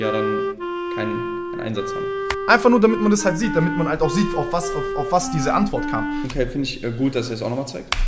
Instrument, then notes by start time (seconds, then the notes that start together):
clarinet
0.00 G4
0.57 F4
1.73 G4
2.85 F4
3.15 D#4
3.39 D4
3.99 F4
4.58 G4
5.17 C4
5.72 D4